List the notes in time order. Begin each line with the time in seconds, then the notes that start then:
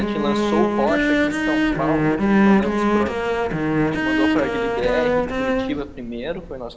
0.00 G#3
0.87 D4
1.31 D#4
1.75 D#3
2.19 G3
2.63 G#3
3.06 A#3
3.52 D#3
3.94 D#4
4.39 A#3
4.84 B3
5.29 C4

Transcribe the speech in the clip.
a gente lançou o rocha aqui em São Paulo, mandamos para a gente mandou para a Arguile BR, Curitiba primeiro, foi nosso